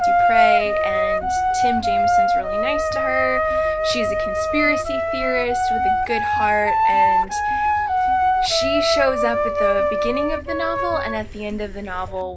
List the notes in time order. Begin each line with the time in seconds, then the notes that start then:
0.00 F5
0.59 D#5
1.20 F#5
1.81 F5
2.42 D#5
4.84 E5
5.45 F#5
6.07 G#5
6.64 A5
7.29 G#5
7.87 F#5
8.48 E5
9.05 D5
10.46 C#5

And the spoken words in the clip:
DuPray, and Tim Jamieson's really nice to her. She's a conspiracy theorist with a good heart, and she shows up at the beginning of the novel and at the end of the novel